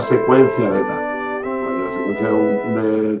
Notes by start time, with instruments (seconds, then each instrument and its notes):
0.00 tuba A3, trombone E4, horn A4, trumpet C5
0.71 tuba B3, trombone D4, trumpet D5
1.10 horn G4
1.43 tuba C4, trombone C4, trumpet E5
1.79 horn A4
2.11 tuba G#3, trombone B3, horn B4